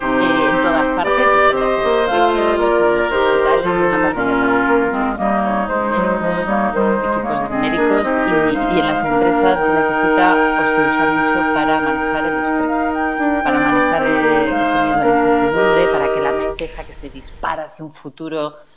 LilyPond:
<<
  \new Staff \with { instrumentName = "flute" } { \time 4/4 \tempo 4 = 116 c''2 d''4 dis''4 | f''8 dis''8 d''4 c''2 | ais'2 dis''8 cis''8 c''4 | dis''8 cis''8 c''4 cis''8 dis''4.~ |
dis''8 f''2 g''4.~ | g''1~ | g''8 f''8 g''2. | f''2 dis''2 | }
  \new Staff \with { instrumentName = "oboe" } { \time 4/4 g'2 d''4 c''4~ | c''4 ais'2 a'4 | f'2 dis'2~ | dis'2~ dis'8 gis'4 g'8~ |
g'8 c''4 ais'2~ ais'8~ | ais'1~ | ais'2 d''4 g'4 | c''4 ais'2. | }
  \new Staff \with { instrumentName = "clarinet" } { \time 4/4 dis'2 g'2 | f'2 g'4 f'8 dis'8 | cis'4. c'8 ais4 gis4~ | gis8 ais8 g8 gis8 ais8 c'8 d'8 dis'8~ |
dis'4. d'4 dis'4.~ | dis'1~ | dis'2 d'4 dis'4~ | dis'4 d'4 g'2 | }
  \new Staff \with { instrumentName = "bassoon" } { \time 4/4 c4 c'4 b4 c'8 ais8 | a4 ais4 dis4 f4 | ais,4 ais8 gis8 g4 gis8 fis8 | f8 g8 dis8 gis4. ais8 c'8 |
ais8 gis4 ais4 dis4.~ | dis1 | dis'4. d'8 c'8 b8 c'8 ais8 | gis4 ais4 dis2 | }
>>